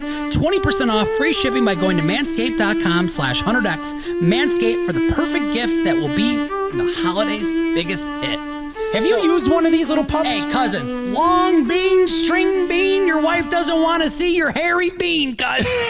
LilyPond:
\new Staff \with { instrumentName = "viola" } { \time 4/4 \tempo 4 = 134 d'4 g'4 a'4 g'4 | d'4 e'2 d'4~ | d'4 f'2 e'8 d'8~ | d'8 e'4 d'4 g'8 f'8 e'8 |
d'8 e'4 d'2 a'8~ | a'8 g'8 fis'8 e'8 cis'8 d'4. | b4 e'4 fis'4 e'4 | d'1 | }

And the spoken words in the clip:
20% off free shipping by going to manscaped.com slash 100x. Manscaped for the perfect gift that will be in the holidays' biggest hit. Have you used one of these little pups? Hey, cousin, long bean, string bean. Your wife doesn't want to see your hairy bean, cuz.